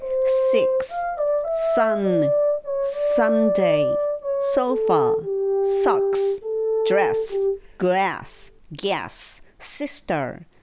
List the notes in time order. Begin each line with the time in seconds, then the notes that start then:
0.00 C5
0.89 F5
1.18 D5
1.44 E5
2.03 D5
2.64 C#5
2.92 D5
4.21 C#5
4.67 A4
5.22 G4
6.42 A4
7.30 G4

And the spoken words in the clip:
six, sun, Sunday, sofa, socks, dress, glass, gas, sister,